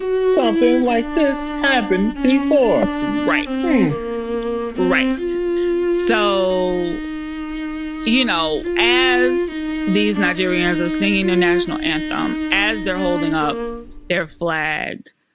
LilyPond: \new Staff \with { instrumentName = "viola" } { \time 4/4 \tempo 4 = 139 fis'4 e'4 d'2~ | d'4 cis'4 d'2 | c'4 ais2 c'4 | f'2. dis'4~ |
dis'1 | f'2 dis'4. d'8 | dis'2 f'4 dis'4~ | dis'2 d'4 ais4 | }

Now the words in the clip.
something like this happen before? Right. Mm. Right. So, you know, as these Nigerians are singing their national anthem, as they're holding up their flag,